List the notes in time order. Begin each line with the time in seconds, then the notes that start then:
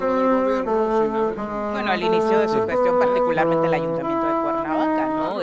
0.00 C4
0.65 A3
1.36 G#3
2.00 A3
2.68 B3
3.35 E3
4.01 E4
4.66 D#4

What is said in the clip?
lo del gobierno sin haber... Bueno, al inicio de su tema, gestión, ¿eh? particularmente el ayuntamiento de Cuernavaca, ¿no? Claro.